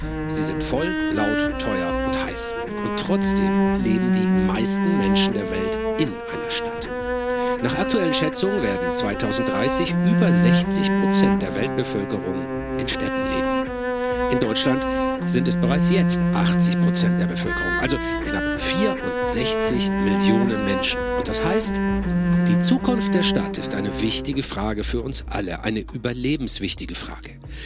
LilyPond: \new Staff \with { instrumentName = "cello" } { \time 4/4 \tempo 4 = 79 dis4 dis'8 d'8 c'4 ais8 gis8 | g4 fis4 g4 a4 | ais4 b4 c'4 b4 | c'4 f4 g4 c4~ |
c4 c'4 b4 c'4 | f2. f'8 e'8 | d'8 c'8 b8 a8 g4 c'8 b8 | a8 g8 f4 g4 c4 | }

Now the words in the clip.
Sie sind voll, laut, teuer und heiß. Und trotzdem leben die meisten Menschen der Welt in einer Stadt. Nach aktuellen Schätzungen werden 2030 über 60 Prozent der Weltbevölkerung in Städten leben. In Deutschland sind es bereits jetzt 80 Prozent der Bevölkerung, also knapp 64 Millionen Menschen. Und das heißt, die Zukunft der Stadt ist eine wichtige Frage für uns alle, eine überlebenswichtige Frage.